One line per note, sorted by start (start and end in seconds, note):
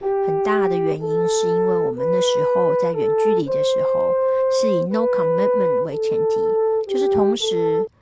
0.00 0.99 G4
0.99 1.97 A4
1.97 2.93 B4
2.93 3.42 A4
3.46 4.90 C5
4.90 5.88 B4
5.90 6.86 A4
6.86 7.35 G4
7.40 7.87 A4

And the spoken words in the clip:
很大的原因是因为我们那时候在远距离的时候 是以 no commitment 为前提，就是同时